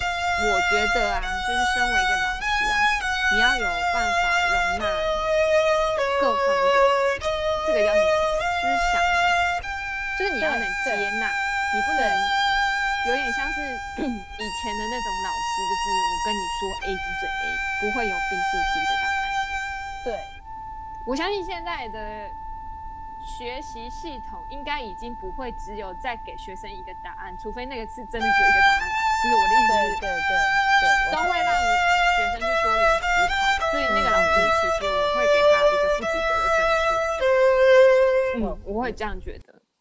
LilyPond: \new Staff \with { instrumentName = "violin" } { \time 4/4 \tempo 4 = 50 f''4 fis''4 gis''8 fis''8 f''4 | dis''4 cis''4 dis''4 f''4 | g''1 | ais''2 g''2~ |
g''4 a''2.~ | a''2.~ a''8 g''8 | a''4 g''4 f''4 e''8 f''16 g''16 | e''4 d''4 e''4 c''4 | }